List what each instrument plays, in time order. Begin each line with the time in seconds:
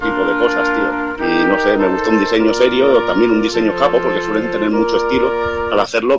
0.00 bassoon A#3, clarinet D4, oboe F4, flute A#4
1.15 bassoon D#3, clarinet D#4, oboe G4
1.77 oboe A4, flute C5
2.35 bassoon A#2, clarinet F4, oboe A#4, flute D5
3.51 bassoon F3, oboe A4, flute C5
4.70 bassoon A#3, oboe A#4, flute D5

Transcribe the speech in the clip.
tipo de cosas, tío. Y no sé, me gusta un diseño serio, o también un diseño japo, porque suelen tener mucho estilo al hacerlo,